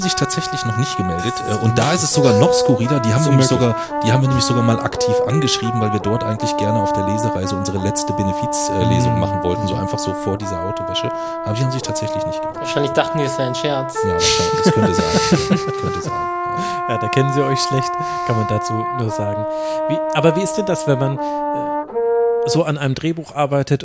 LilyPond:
\new Staff \with { instrumentName = "trombone" } { \time 4/4 \tempo 4 = 85 fis'2. b4 | e'4. d'8 cis'4 b8 g'8 | fis'8 e'8 d'4. cis'8 d'4~ | d'2~ d'8. e'4~ e'16~ |
e'8. dis'4 e'2 a'16~ | a'4.~ a'16 g'4 f'4~ f'16~ | f'2. dis'4~ | dis'2 d'4 ais4 | }